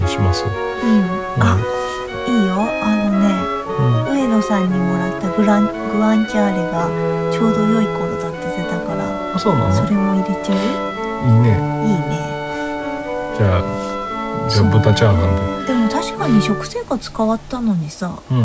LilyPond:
<<
  \new Staff \with { instrumentName = "oboe" } { \time 4/4 \tempo 4 = 115 cis''2. dis''4 | fis''4 gis''4 e''4 dis''8. fis''16 | dis''4 cis''4 e''4 fis''4~ | fis''4 e''2. |
fis''4 e''2 d''8 e''8~ | e''2 fis''2~ | fis''2 e''2 | fis''4 e''2 d''4 | }
  \new Staff \with { instrumentName = "saxophone" } { \time 4/4 gis'4 ais'8 b'8 cis''4 b'4 | cis''4 dis''4. cis''4. | c''4 gis'4 b'4 cis''4 | b'1~ |
b'2 e'4 a'4 | b'4 a'2.~ | a'4 b'2 a'4~ | a'4 b'4 a'2 | }
  \new Staff \with { instrumentName = "horn" } { \time 4/4 f'4 fis'2.~ | fis'4 dis'4 e'8 gis'8 a'8 dis'8 | gis'8 fis'8 e'2. | dis'4 gis'2. |
d'2 cis'4 d'4~ | d'4 cis'4 d'2~ | d'2. cis'4 | d'2 cis'4 fis'4 | }
  \new Staff \with { instrumentName = "double bass" } { \time 4/4 cis'8 b8 ais8 gis8 fis4 b4 | ais4 c'4 cis'4 fis4 | gis4 cis4 gis4 a4 | b4 e2. |
b8 a8 g8 fis8 g8 e8 fis4 | g4 a4 d2 | d'8 cis'8 b8 a8 g4 a4 | d4 g4 a4 d4 | }
>>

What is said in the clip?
にします。うん。うん。あいいよ。あのねうん。上野さんにもらったグラングアンチャーレがちょうど良い頃だって言ってたからあそうなの？それも入れちゃう？いいね。いいね。じゃあじゃあ豚チャーハンで。ねでも確かに食生活変わったのにさ、うん。